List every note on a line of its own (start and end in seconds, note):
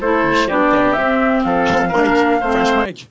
0.00 0.48 A3
0.00 0.48 E4
0.00 0.48 A4
0.00 0.48 C5
0.48 0.97 B3
0.48 0.96 D4
0.48 1.44 G4
0.48 0.92 D5
0.92 1.44 C4
0.92 1.40 E5
0.99 1.93 C4
1.43 1.92 F3
1.43 1.88 A4
1.43 2.86 F5
1.88 2.40 A#3
1.88 2.41 D4
1.88 2.36 A#4
2.40 2.86 A3
2.40 2.86 C4
2.40 2.86 C5